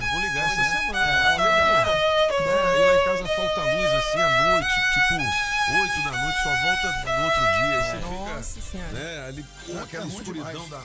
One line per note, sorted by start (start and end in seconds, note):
0.00 0.92 G#5
0.93 1.38 F#5
1.38 1.84 E5
1.84 2.30 D#5
2.30 3.22 C#5
3.25 4.16 D#5
4.16 4.61 E5
4.61 5.18 F#5
5.18 6.11 G#5
6.12 7.04 F#5
7.06 7.98 E5